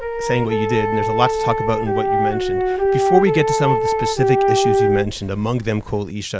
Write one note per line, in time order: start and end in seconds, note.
0.00 0.46 A#4
0.47 1.85 A4
1.85 2.31 G4
2.31 2.77 F#4
2.78 3.24 G4
3.25 4.16 A4
4.16 5.08 G4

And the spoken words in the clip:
saying what you did, and there's a lot to talk about in what you mentioned. Before we get to some of the specific issues you mentioned, among them Kol Isha